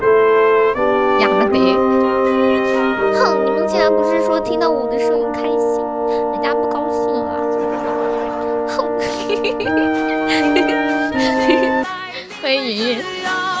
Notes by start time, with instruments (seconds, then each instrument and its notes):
0.00 tuba A3, trombone E4, horn A4, trumpet C5
0.74 tuba B3, trombone D4, horn G4, trumpet D5
1.49 trombone C4, tuba C4, trumpet D#5
2.96 tuba G3, trombone D#4, horn A#4
3.70 tuba G#3, horn C5, trumpet F5
4.45 tuba A#3, horn A#4
5.21 trombone D4
9.64 tuba D#4, trombone D#4, trumpet G5
10.37 tuba D4
11.12 tuba C4, horn C5, trumpet A5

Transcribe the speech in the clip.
亚麻得。哼，你们竟然不是说听到我的声音开心，人家不高兴了。哼，欢迎云云，